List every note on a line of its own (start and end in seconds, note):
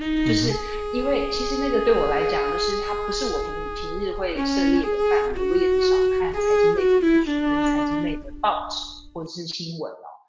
0.00 0.48 D#4
0.49 4.35 G#4
4.35 4.83 C#4
4.83 5.31 G#4
5.36 6.33 F#4
6.33 6.78 G#4
6.78 7.02 F#4
7.02 7.25 E4
7.25 8.22 D4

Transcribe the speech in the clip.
就是因为其实那个对我来讲，就是它不是我平平日会涉猎的范围，我也很少看财经类的媒体跟财经类的报纸或者是新闻哦。